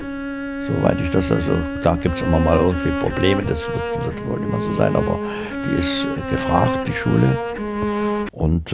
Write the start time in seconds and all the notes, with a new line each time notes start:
0.00 C#4
2.06 C4
2.71 C#4
3.10 C4
3.42 A#3
4.12 G#3
5.50 C#4
6.18 C4
6.86 A#3
7.57 G#3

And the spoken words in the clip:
Soweit ich das, also da gibt es immer mal irgendwie Probleme, das wird, wird, wohl immer so sein, aber die ist äh, gefragt, die Schule. Und